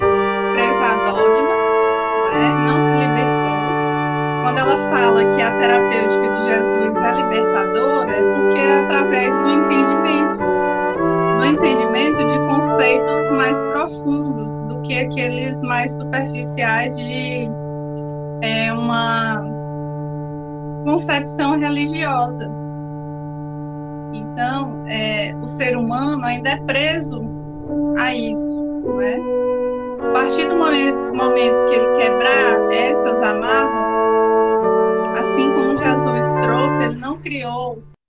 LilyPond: <<
  \new Staff \with { instrumentName = "trumpet" } { \time 4/4 \tempo 4 = 52 d''4 cis''4 d''2 | b'2 a'4 b'4 | a'4 b'8 cis''8 d''4 e''4 | fis''1~ |
fis''1~ | fis''1~ | fis''2. d''4~ | d''4 cis''4 d''4. c''8 | }
  \new Staff \with { instrumentName = "horn" } { \time 4/4 ais'4 a'2. | g'2 a'4 g'8. fis'16 | e'4 fis'8 g'8 a'2~ | a'1~ |
a'1~ | a'1~ | a'4 b'4 fis'2 | e'2 a'8 g'8 fis'4 | }
  \new Staff \with { instrumentName = "trombone" } { \time 4/4 g'8 f'8 e'4 fis'2 | d'1 | cis'4 d'8 e'8 a8 d'4 cis'8 | d'1~ |
d'1~ | d'1~ | d'2 cis'4 b4~ | b4 a2 d'4 | }
  \new Staff \with { instrumentName = "tuba" } { \time 4/4 g4 a4 d2 | g2 fis4 g4~ | g4 fis8 e8 fis8 d8 a4 | d1~ |
d1~ | d1 | d'4 b4 ais4 b4 | gis4 a4 fis4 d4 | }
>>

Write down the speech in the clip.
presa a dogmas, não é? Não se libertou. Quando ela fala que a terapêutica de Jesus é libertadora, é porque é através do entendimento, do entendimento de conceitos mais profundos do que aqueles mais superficiais de é, uma concepção religiosa. Então, é, o ser humano ainda é preso a isso, não é? A partir do momento, que ele quebrar essas amarras, assim como Jesus trouxe, ele não criou